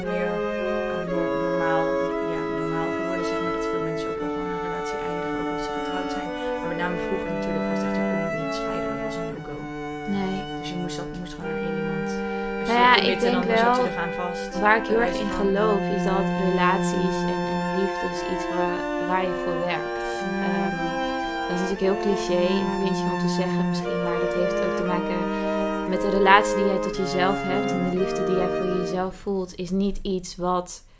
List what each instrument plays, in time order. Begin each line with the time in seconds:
0.00 cello G#3, saxophone G#4, clarinet C5
0.06 violin D#5
0.55 saxophone F#4
1.05 cello C#4, saxophone E4, clarinet G#4, violin C#5
2.11 violin E5
3.13 clarinet A4
4.14 saxophone D4, cello D4, violin F#5
5.73 cello C#4
6.25 cello B3, clarinet B4
6.73 cello A3
7.25 cello G3, violin E5
8.31 cello A3, saxophone C#4, clarinet A4
9.33 cello D3, saxophone D4, violin F#5
11.39 cello G3, clarinet A#4, violin G5
13.47 clarinet B4
14.48 cello C4, saxophone E4, clarinet C5
15.53 cello F3, saxophone F4, violin A5
17.60 cello F4
18.14 cello E4
18.65 cello D4, clarinet D5
19.17 cello C4
19.67 cello A#3, violin G5
20.20 cello G3
20.71 cello C4, saxophone E4, clarinet C5
21.24 cello A#3
21.75 cello A3, saxophone F4, violin A5
22.28 cello G3
22.81 cello F3
23.81 cello A#3, clarinet A#4, violin D5
24.34 cello G#3
24.85 cello G3, saxophone D#4, violin D#5
25.90 cello G#3, clarinet G#4, violin C5
26.92 cello C#3, saxophone C#4, violin F5
27.44 saxophone C4
27.95 cello D#3, saxophone A#3, clarinet G4, violin D#5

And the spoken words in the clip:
meer eh, nor- normaal, ja, normaal geworden, zeg maar. Dat veel mensen ook wel gewoon een relatie eindigen, ook als ze getrouwd zijn. Maar met name vroeger natuurlijk was het echt, je kon niet scheiden, dat was een no-go. Nee. Dus je moest, dat, moest gewoon aan één iemand, als je Nou ja, je ik committe, dan denk zat je wel- er gaan vast. Waar ik heel erg in van- geloof is dat relaties en, en liefde is iets waar, waar je voor werkt. Ja. Ehm, dat is natuurlijk heel cliché en cringy om te zeggen misschien, maar dat heeft ook te maken met de relatie die jij tot jezelf hebt. En de liefde die jij voor jezelf voelt, is niet iets wat